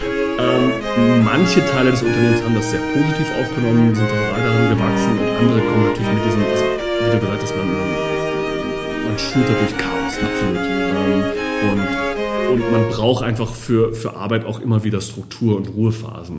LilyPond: <<
  \new Staff \with { instrumentName = "violin" } { \time 4/4 \tempo 4 = 148 cis''2 dis''4 f''4~ | f''4 gis''4 g''2~ | g''4.~ g''16 fis''4 f''4 dis''16~ | dis''4.~ dis''16 ais'4 dis''4~ dis''16~ |
dis''8. d''4 dis''2~ dis''16~ | dis''2. f''4 | fis''2 f''4 dis''4 | gis''4 f''4 dis''4 cis''4 | }
  \new Staff \with { instrumentName = "violin" } { \time 4/4 gis'4 cis''4 c''4 cis''4~ | cis''4 ais'2.~ | ais'4.~ ais'16 c''4 gis'4 ais'16~ | ais'8. gis'4 f'4 ais'4 c''16~ |
c''8. ais'2.~ ais'16~ | ais'2. gis'4 | ais'4 gis'2.~ | gis'4. cis''8 c''4 ais'4 | }
  \new Staff \with { instrumentName = "viola" } { \time 4/4 e'2 gis'2~ | gis'4 f'4 dis'2~ | dis'2~ dis'8. cis'4~ cis'16~ | cis'8. c'4 d'4 dis'8 f'8 fis'16~ |
fis'8. f'4 g'2~ g'16~ | g'2. dis'4 | cis'4 dis'4 cis'2 | dis'4 cis'8 gis'4 fis'8 f'4 | }
  \new Staff \with { instrumentName = "cello" } { \time 4/4 cis'4 a4 gis4 cis'4~ | cis'4 d'4 dis'2~ | dis'8. dis4 gis4 cis'4 g16~ | g8. gis2 g8 a8.~ |
a8. ais4 dis2~ dis16~ | dis2 dis'8 cis'8 c'4 | ais4 c'4 cis'2 | c'4 cis'4 gis4 ais4 | }
>>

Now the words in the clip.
Ähm, manche Teile des Unternehmens haben das sehr positiv aufgenommen, sind total daran gewachsen und andere kommen natürlich mit diesem, also wie du gesagt hast, man, man, man schürt dadurch Chaos, absolut. Mhm. Ähm, und, und man braucht einfach für, für Arbeit auch immer wieder Struktur und Ruhephasen.